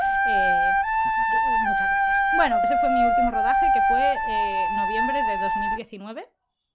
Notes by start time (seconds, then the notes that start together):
0.00 G5
0.83 A5
1.65 G5
2.48 F5
3.32 G5
4.14 A5